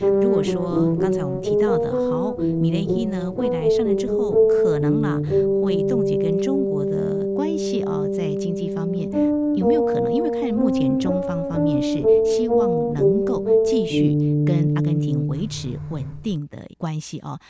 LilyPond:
\new Staff \with { instrumentName = "tuba" } { \time 4/4 \tempo 4 = 125 g4 fis8 e8 fis4 gis8 ais8 | b4 e4 fis4 b8 a8 | g8 gis8 a4 d4 g4~ | g1~ |
g2. d'4 | ais2 c'4 cis'4 | d'4 a4 ais4 g4 | a4 d2. | }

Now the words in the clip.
如果说刚才我们提到的，好，米雷伊呢，未来上任之后，可能啦会冻结跟中国的关系哦，在经济方面。有没有可能？因为看目前中方方面是希望能够继续跟阿根廷维持稳定的关系哦。